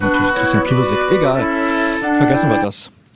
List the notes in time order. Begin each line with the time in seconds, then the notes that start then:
0.00 B3 D4 F#4 B4
0.33 E4 C#5
0.65 F#4 B4 D5
1.31 C#4 A4 E5
1.37 E4
2.00 D4 F#5
2.32 E4 G5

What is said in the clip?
Natürlich Christian Pulisic. Egal, vergessen wir das.